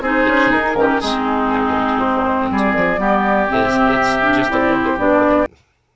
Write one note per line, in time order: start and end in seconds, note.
0.00 0.25 C4
0.00 0.75 D#4
0.00 0.76 G#4
0.00 0.51 C5
0.27 0.51 C#4
0.51 0.75 D#4
0.51 1.00 A#4
0.75 1.00 D#3
0.75 1.00 C#4
0.75 1.00 G4
1.00 2.51 G#3
1.00 2.97 C4
1.00 2.49 D#4
1.00 1.99 G#4
1.99 2.49 C5
2.51 2.75 G3
2.51 3.00 G#4
2.51 3.51 D5
2.75 2.98 F3
2.97 3.47 G3
2.97 3.47 B3
2.97 5.46 G4
3.47 4.49 C3
3.47 4.22 C4
3.47 4.50 E5
4.22 4.46 D4
4.48 4.97 C4
4.48 4.97 E4
4.48 4.73 D5
4.73 4.98 C5
4.97 5.46 B3
4.97 5.46 D4
4.97 5.46 D5